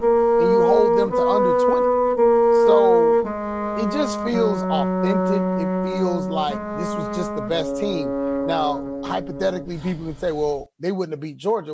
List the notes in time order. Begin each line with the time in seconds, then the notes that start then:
0.00 A#3
1.09 B3
2.16 A#3
3.23 G#3
4.31 F#3
6.48 G#3
7.50 C#3